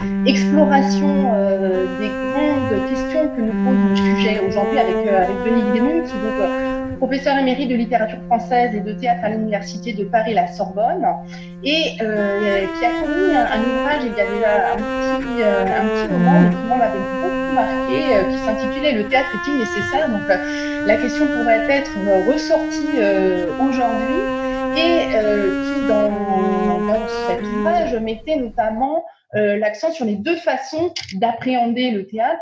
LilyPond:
\new Staff \with { instrumentName = "cello" } { \time 4/4 \tempo 4 = 69 g2 c'2 | g4 a4 b4 c'4 | f1~ | f2 f'8 e'8 d'8 c'8 |
ais4 c'8 ais8 a8 f8 c'4~ | c'2 f'4 d'4~ | d'4 dis'2 c'4~ | c'4 cis'4 gis4 ais8 gis8 | }